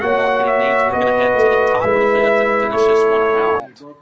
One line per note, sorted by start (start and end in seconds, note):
0.00 0.91 A#3
0.00 1.79 F#4
0.00 0.91 C#5
0.00 0.45 F#5
0.46 0.91 E5
0.91 1.34 B3
0.91 2.70 B4
0.91 1.80 D#5
1.34 1.79 A3
1.79 2.72 G#3
1.79 3.58 E4
1.79 2.70 E5
2.71 3.60 A3
2.71 3.60 A4
2.71 3.60 C#5